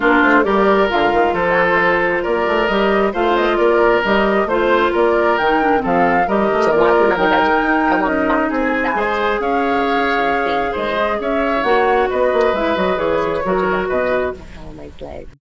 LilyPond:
<<
  \new Staff \with { instrumentName = "flute" } { \time 4/4 \tempo 4 = 134 ais'8 c''8 d''4 f''4 c''4~ | c''4 d''4 dis''4 f''8 dis''8 | d''4 dis''4 c''4 d''4 | g''4 f''4 dis''4 d''4 |
g''2 dis''4 gis''4~ | gis''4 f''2. | dis''4 e''4 fis''4 dis''4 | e''8 dis''8 cis''2 dis''4 | }
  \new Staff \with { instrumentName = "oboe" } { \time 4/4 f'4 ais'2 a'4~ | a'4 ais'2 c''4 | ais'2 c''4 ais'4~ | ais'4 a'4 ais'2~ |
ais'2. gis'4 | c''4 cis''2. | c''4 cis''2 b'4~ | b'2 ais'4 b'4 | }
  \new Staff \with { instrumentName = "clarinet" } { \time 4/4 d'4 g'4 f'2~ | f'2 g'4 f'4~ | f'4 g'4 f'2 | dis'8 d'8 c'4 g'4 f'4 |
dis'1 | gis'1~ | gis'2 fis'2 | e'8 fis'8 gis'4 fis'2 | }
  \new Staff \with { instrumentName = "bassoon" } { \time 4/4 ais8 a8 g4 d8 dis8 f4~ | f4 ais8 a8 g4 a4 | ais4 g4 a4 ais4 | dis4 f4 g8 a8 ais4 |
dis4 dis'4 cis'4 c'4 | gis4 cis'2. | gis4 cis'4 ais4 b8 ais8 | gis8 fis8 e4 fis4 b,4 | }
>>